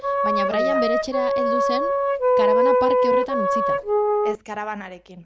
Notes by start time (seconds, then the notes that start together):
0.00 C#5
0.50 D#5
1.10 C#5
2.18 B4
3.25 C#5
3.82 G#4